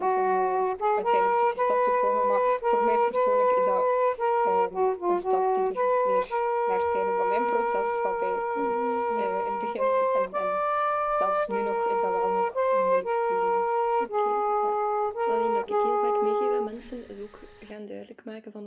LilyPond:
\new Staff \with { instrumentName = "saxophone" } { \time 4/4 \tempo 4 = 115 fis'4. gis'8 ais'4 b'4~ | b'4 ais'4 b'2 | ais'4 fis'8 f'8 fis'4 b'4 | ais'1~ |
ais'2~ ais'8. c''4 d''16~ | d''2 ais'2 | c''4 ais'2 gis'4~ | gis'4 ais'4 gis'2 | }